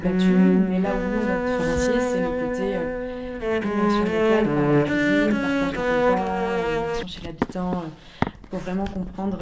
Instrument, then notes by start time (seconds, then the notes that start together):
cello
0.03 F#3
0.85 B3
3.40 A3
3.64 G#3
4.06 A3
4.45 D3
4.87 D4
5.31 C#4
5.75 B3
6.17 A#3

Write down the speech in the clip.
battus, mais là où nous on va différencier, c'est le côté euh, immersion locale par la cuisine, partage d'un repas, immersion chez l'habitant, euh, pour vraiment comprendre